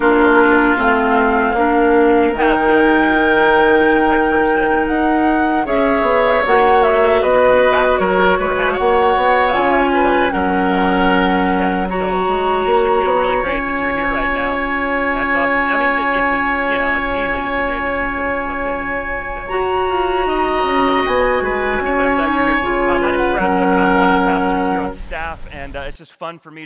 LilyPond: <<
  \new Staff \with { instrumentName = "flute" } { \time 4/4 \tempo 4 = 77 ais'4 f''2 g''4~ | g''2~ g''16 fis''4 e''8.~ | e''16 fis''8 e''8 dis''4 cis''4 fis''8.~ | fis''16 gis''4 fis''2 ais''8.~ |
ais''4~ ais''16 gis''2~ gis''8.~ | gis''1~ | gis''4 ais''2 gis''4~ | gis''4.~ gis''16 fis''2~ fis''16 | }
  \new Staff \with { instrumentName = "oboe" } { \time 4/4 f'2 ais'2~ | ais'2.~ ais'16 cis''8.~ | cis''4~ cis''16 b'4 ais'8 b'8 cis''8.~ | cis''8. b'8 ais'2 cis''8.~ |
cis''1~ | cis''1~ | cis''2 dis''4. b'8 | cis''4. b'8 ais'2 | }
  \new Staff \with { instrumentName = "clarinet" } { \time 4/4 d'4 c'4 d'4 dis'4~ | dis'2.~ dis'16 gis'8.~ | gis'16 fis'2.~ fis'8.~ | fis'16 f'4 cis'2 fis'8.~ |
fis'4~ fis'16 f'2~ f'8.~ | f'1~ | f'4 fis'2.~ | fis'8 dis'8 f'4 cis'2 | }
  \new Staff \with { instrumentName = "bassoon" } { \time 4/4 ais4 a4 ais4 dis4~ | dis2~ dis16 dis'4 cis'8 b16~ | b16 ais4 b4 fis8 gis8 ais8 b16~ | b16 cis'4 fis2~ fis8 gis16~ |
gis16 ais8 b8 cis'2~ cis'8.~ | cis'1~ | cis'4 fis'8 f'8 dis'8 cis'8 b8 gis8 | cis'4 cis4 fis2 | }
>>